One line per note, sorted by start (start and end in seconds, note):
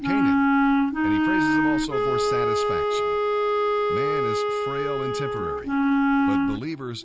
0.00 0.92 C#4
0.92 1.85 D#4
1.88 5.63 G#4
5.64 6.58 C#4